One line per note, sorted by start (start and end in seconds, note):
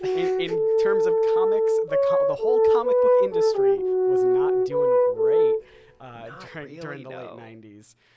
0.00 0.47 F#4
0.48 1.88 A4
1.88 2.35 C#5
2.39 2.83 A4
2.83 3.29 B4
3.31 3.54 A4
3.54 3.76 G4
3.76 4.70 F#4
4.70 5.16 B4
5.16 5.63 A4